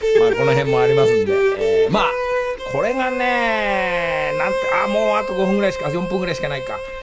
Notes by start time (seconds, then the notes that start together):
0.01 A4
0.32 A#4
0.65 A4
1.26 G4
1.58 A4
1.92 B4
2.58 C5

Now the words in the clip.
まあ、この辺もありますんで、えーまあ これがねなんてあもうあと5分ぐらいしか4分ぐらいしかないか。